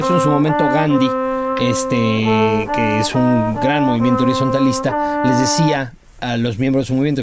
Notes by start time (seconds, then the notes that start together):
0.00 C4
0.48 D4
0.88 C4
2.24 A3
2.66 D4
3.13 D#4
3.54 D4
3.98 C4
4.89 D4